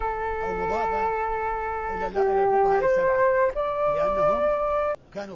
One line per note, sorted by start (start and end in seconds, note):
0.00 2.10 A4
2.13 2.81 G4
2.81 3.51 C5
3.54 4.95 D5